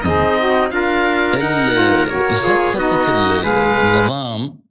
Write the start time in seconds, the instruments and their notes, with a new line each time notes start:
0.00 cello C4, trumpet D#4, saxophone G#4, oboe D#5
0.38 saxophone F#4
0.69 cello D4, saxophone F4, trumpet A#4, oboe F5
1.39 saxophone D#4, cello D#4, oboe F#5
1.73 saxophone F4
2.07 cello A#3, saxophone F#4, oboe C#5
2.40 saxophone F4, trumpet G#4
2.73 cello B3, saxophone D#4, trumpet F#4, oboe D#5
3.08 cello A#3
3.40 cello G#3, saxophone G#4, trumpet B4, oboe F5